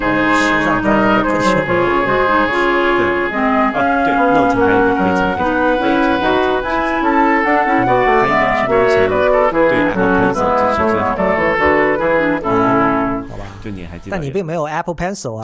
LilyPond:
<<
  \new Staff \with { instrumentName = "flute" } { \time 4/4 \tempo 4 = 145 c''4. cis''8 dis''4 c''4 | cis''4 c''4 cis''2 | dis''4 f''2 fis''4~ | fis''1 |
gis''4 a''4 fis''2 | e''2 d''4 b'4 | a'4 b'4 cis''4 d''8 cis''8 | b'2 a'2 | }
  \new Staff \with { instrumentName = "oboe" } { \time 4/4 gis'2 ais'4 gis'4~ | gis'1~ | gis'2. fis'4 | ais'4 b'2.~ |
b'4 a'2 d''4~ | d''4 cis''4 b'8 a'8 gis'4 | fis'4 e'2 a'4~ | a'4 gis'4 e'2 | }
  \new Staff \with { instrumentName = "clarinet" } { \time 4/4 dis'1 | f'4 fis'8 dis'8 f'2 | c'4 cis'2.~ | cis'4 dis'4 e'4 fis'4 |
e'2 d'8 e'8 fis'4 | b4 fis'2 e'8 d'8 | cis'4 b4 a8 b8 a4 | fis'4 e'8 d'8 cis'2 | }
  \new Staff \with { instrumentName = "bassoon" } { \time 4/4 gis,4 gis4 g4 gis8 fis8 | f8 cis8 gis4 cis2 | gis4 cis'4 b4 ais4 | fis4 b4 cis'4 dis'4 |
e'4 cis'4 d'8 cis'8 b8 a8 | gis4 ais4 b4 e4 | fis4 gis4 a8 gis8 fis8 e8 | d4 e4 a,2 | }
>>